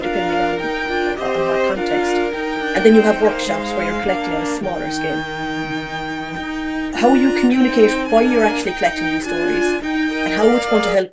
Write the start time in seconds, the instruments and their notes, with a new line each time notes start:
0.00 cello D4, viola F4, violin A#4 F5
0.58 viola D#4, cello D#4, violin G5
0.88 cello D4, viola F4
1.16 cello C4, viola G4, violin C5 D#5
1.74 cello D4, viola F4, violin A#4 F5
2.31 viola D#4, cello D#4, violin G5
2.59 cello D4
2.91 cello C4, violin C5
3.19 cello A#3
3.45 cello G#3, violin F5
4.04 cello A#3, viola D4, violin A#4
4.61 cello D#3, viola D#4, violin G5
6.36 cello D#4
6.92 cello D4, viola F4, violin A#5
7.50 cello C4, viola D#4, violin G5
8.05 cello A#3, viola D4, violin G#5
8.64 cello D#4, viola D#4, violin G5
9.23 cello D4, viola F4, violin G#5
9.81 viola D#4, cello D#4, violin G5
10.09 viola A#4, violin D#5
10.39 cello A#3, violin D5 F5
10.69 viola G#4